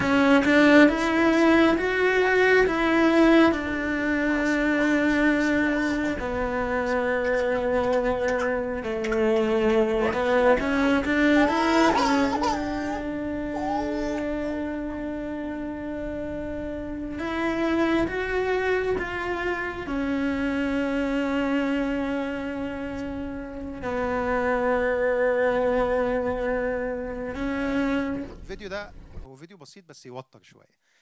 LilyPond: \new Staff \with { instrumentName = "cello" } { \time 4/4 \tempo 4 = 68 cis'8 d'8 e'4 fis'4 e'4 | d'2. b4~ | b2 a4. b8 | cis'8 d'8 e'8 cis'8 d'2~ |
d'2.~ d'8 e'8~ | e'8 fis'4 f'4 cis'4.~ | cis'2. b4~ | b2. cis'4 | }